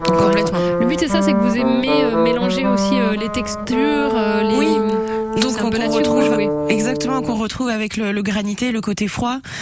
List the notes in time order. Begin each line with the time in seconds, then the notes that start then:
0.00 E3
0.51 F3
1.08 G3
1.56 C3
1.85 D3
2.11 E3
2.39 F#3
2.61 G3
3.14 G#3
3.70 A3
5.79 D3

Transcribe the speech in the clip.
Encore Complètement. Le but c'est ça, c'est que vous aimez euh, mélanger aussi les textures, les. Oui. Donc qu'on retrouve exactement qu'on retrouve avec le, le granité, le côté froid,